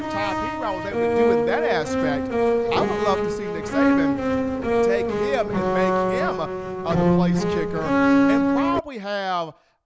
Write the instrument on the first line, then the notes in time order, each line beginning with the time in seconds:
double bass
0.00 D#4
0.91 A#3
1.84 C4
2.30 A#3
2.79 G#3
3.70 C#4
4.16 C4
4.63 A#3
5.08 G#3
5.53 F#3
6.93 F3
7.39 G#3
7.83 C#4